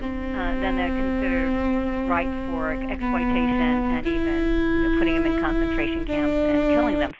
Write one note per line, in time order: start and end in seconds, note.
0.00 2.99 C4
2.99 4.01 B3
4.04 6.06 E4
6.06 7.08 D4